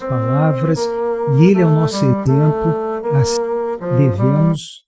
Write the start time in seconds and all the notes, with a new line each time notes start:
0.00 C4
0.75 A#3
1.54 A3
1.91 G3
2.26 A3
3.02 A#3
3.79 F3
4.17 G3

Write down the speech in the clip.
palavras, e ele é o nosso exemplo, assim devemos